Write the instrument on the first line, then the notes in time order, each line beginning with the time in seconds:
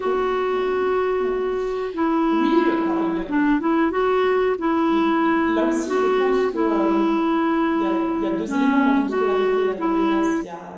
clarinet
0.00 F#4
1.94 E4
3.28 D4
3.60 E4
3.91 F#4
4.58 E4
5.86 F#4
6.53 E4
8.47 C#4
9.08 F#4
9.78 E4